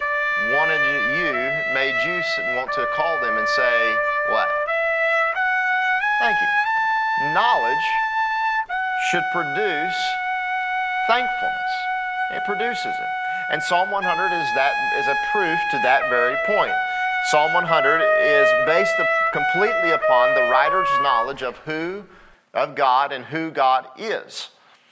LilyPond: \new Staff \with { instrumentName = "trumpet" } { \time 4/4 \tempo 4 = 90 d''2 e''2 | d''2. e''4 | fis''4 gis''4 a''2~ | a''4 fis''2.~ |
fis''1~ | fis''4 gis''2. | dis''8 e''8 fis''4. e''8 dis''4 | e''4 fis''8 e''8 dis''4 cis''4 | }